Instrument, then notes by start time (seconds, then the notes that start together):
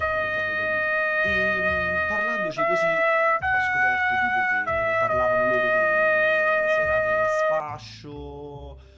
trumpet
0.00 D#5
2.56 E5
3.41 F#5
4.66 E5
5.08 D#5